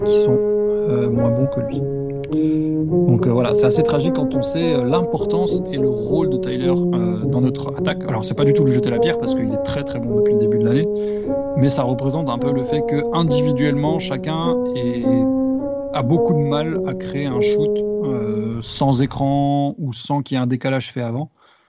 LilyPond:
\new Staff \with { instrumentName = "tuba" } { \time 4/4 \tempo 4 = 104 gis2 cis'4 cis4 | dis4 f8 fis8 gis8 ais8 c'8 cis'8 | b8 ais8 gis8 fis8 gis8 fis4 f8~ | f8 cis4 fis4 gis4 ais8 |
c'8 cis'4 gis2 cis'8~ | cis'4. b8 ais4 b4 | fis4 b4 c'4 cis'4 | ais4 fis4 gis2 | }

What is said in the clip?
qui sont euh, moins bons que lui. Donc euh, voilà, c'est assez tragique quand on sait euh, l'importance et le rôle de Tyler euh, dans notre attaque. Alors c'est pas du tout lui jeter la pierre parce qu'il est très très bon depuis le début de l'année, mais ça représente un peu le fait que individuellement chacun a beaucoup de mal à créer un shoot sans écran ou sans qu'il y ait un décalage fait avant.